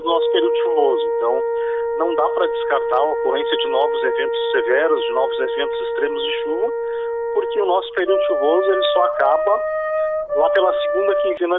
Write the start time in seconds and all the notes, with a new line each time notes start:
0.00 A#4
8.05 D5
9.14 D#5
10.28 D5